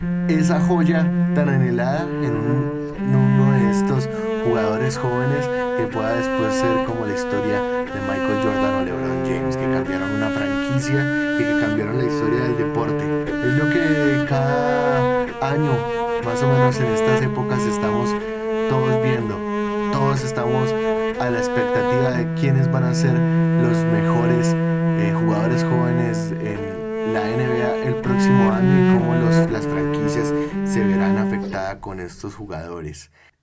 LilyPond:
\new Staff \with { instrumentName = "cello" } { \time 4/4 \tempo 4 = 61 f2 d4 g4 | a4 b4 c'4 b4 | c'4 c4 cis'4 d'4 | d4. d'4 b4 ais8~ |
ais8 b8 a8 gis4 a4 gis8~ | gis8 a4 b4 e4.~ | e2. a4~ | a8 g8 fis8 e8 d4 g4 | }